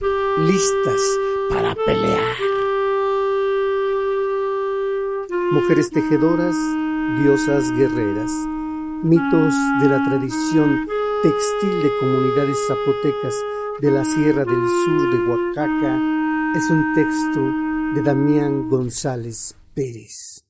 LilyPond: \new Staff \with { instrumentName = "clarinet" } { \time 4/4 \tempo 4 = 102 g'2. a'4 | g'1~ | g'4 f'4 dis'2~ | dis'2.~ dis'8 cis'8~ |
cis'4. dis'4 gis'4.~ | gis'2.~ gis'8 dis'8~ | dis'8 f'2 dis'4.~ | dis'1 | }